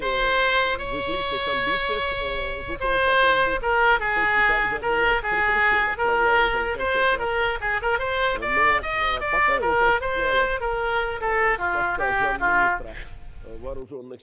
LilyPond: \new Staff \with { instrumentName = "oboe" } { \time 4/4 \tempo 4 = 150 c''2 cis''2~ | cis''2. c''4~ | c''4 ais'4 gis'2 | ais'4 gis'2 ais'4~ |
ais'4 c''4 ais'4 gis'8 ais'8 | c''4 d''4 dis''4 d''4 | ais'4 c''4. ais'4. | a'4 f'4 g'4 f'4 | }